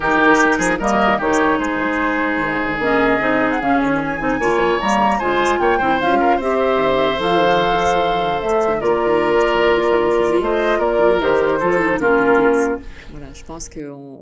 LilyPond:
<<
  \new Staff \with { instrumentName = "flute" } { \time 4/4 \tempo 4 = 150 ais'2 dis''4 cis''4 | c''2. dis''4~ | dis''8. fis''16 f''8 cis''8 gis''2 | ais''4 gis''4 g''4 f''4 |
e''2 f''2~ | f''4 e''4 d''2~ | d''2 dis''4 d''4 | c''2 ais'2 | }
  \new Staff \with { instrumentName = "oboe" } { \time 4/4 g'4. gis'8 ais'4 g'4 | gis'1~ | gis'2. cis''4~ | cis''4 c''4 cis''8 c''4 ais'8 |
c''1~ | c''2 ais'2~ | ais'2 c''4 ais'4~ | ais'4 a'4 f'2 | }
  \new Staff \with { instrumentName = "clarinet" } { \time 4/4 dis'2 ais4 dis'4~ | dis'2. cis'4 | dis'4 cis'4. dis'8 f'4 | ais4 f'4. e'8 f'4 |
g'2 a'2~ | a'2 f'2~ | f'1 | g'4 f'8 dis'8 cis'2 | }
  \new Staff \with { instrumentName = "bassoon" } { \time 4/4 dis4. f8 g4 dis4 | gis2. ais4 | c'4 cis'4. c'8 ais4 | g4 gis4 ais8 c'8 cis'4 |
c'2 f2~ | f4 a4 ais2~ | ais2 a4 ais4 | dis4 f4 ais2 | }
>>